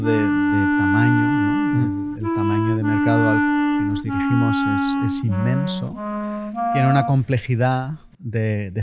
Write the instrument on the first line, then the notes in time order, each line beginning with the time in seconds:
clarinet
0.00 D4
2.20 E4
2.79 D4
4.04 C#4
5.24 F#3
5.91 G#3
6.52 A#3